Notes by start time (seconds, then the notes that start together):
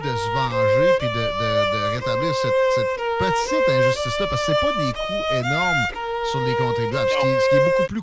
0.00 A#4
0.51 C5
0.99 D5
2.00 C5
2.97 A#4
3.46 C5
3.95 D5
4.95 D#5
5.42 F5
5.94 A#4
6.91 C5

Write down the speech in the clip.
de se venger puis de, de, de rétablir cette, cette petite injustice-là, parce que c'est pas des coûts énormes sur les contribuables. Ce qui, est, ce qui, est, beaucoup plus